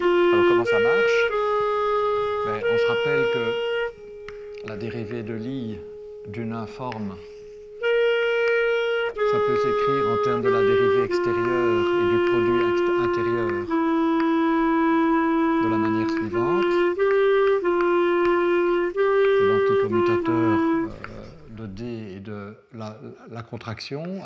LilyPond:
\new Staff \with { instrumentName = "clarinet" } { \time 4/4 \tempo 4 = 92 f'4 ais'4 gis'2 | ais'2 gis'2~ | gis'1 | ais'2 gis'2 |
g'4 f'2.~ | f'4 e'2.~ | e'4 f'4 g'4 f'4~ | f'4 g'4. f'8 e'4 | }